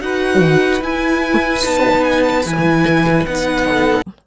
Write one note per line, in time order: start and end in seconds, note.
0.00 0.81 D#4
0.00 0.81 F#4
0.00 3.67 B4
0.00 0.82 F#5
0.81 1.62 E4
0.81 1.64 G#5
1.62 2.45 B3
1.62 2.43 D#4
1.62 2.04 A5
2.04 2.23 G#5
2.23 2.43 A5
2.45 3.26 E3
2.45 3.26 E4
2.45 3.25 G#5
3.25 4.02 B3
3.25 4.02 D#4
3.25 4.02 F#5
3.67 4.02 A4